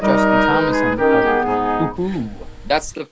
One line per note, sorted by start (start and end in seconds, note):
0.00 0.48 G3
0.00 0.97 D#4
0.00 0.72 A#4
0.00 0.48 D#5
0.48 0.96 G#3
0.48 0.96 B4
0.72 0.96 G#4
0.96 1.44 D#3
0.96 1.21 C#4
0.96 1.45 G4
0.96 1.20 A#4
1.21 1.93 B3
1.21 1.95 G#4
1.44 1.92 G#2
1.44 1.94 D#4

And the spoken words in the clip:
Justin Thomas on the cover. Woohoo. That's the